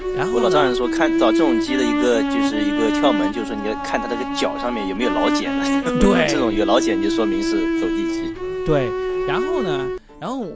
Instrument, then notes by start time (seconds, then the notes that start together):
viola
0.00 F#4
0.83 E4
1.67 D4
2.11 C#4
2.51 D4
3.33 C#4
5.00 D4
5.43 C#4
5.82 B3
6.27 E4
8.36 F#4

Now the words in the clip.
然后我老丈人说，看找这种鸡的一个就是一个窍门，就是说你要看它那个脚上面有没有老茧的。对，这种有老茧就说明是走地鸡。对，然后呢，然后